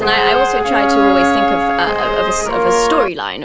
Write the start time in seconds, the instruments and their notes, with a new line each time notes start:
0.00 double bass G#3, trombone G#4, oboe C5, flute F#5
0.63 double bass C#4, oboe C#5, flute F5
1.86 double bass G#3, oboe C5, flute D#5
2.44 double bass A#3, trombone F4, oboe A#4, flute C#5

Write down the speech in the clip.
And I, I also try to always think of uh, of a, of a storyline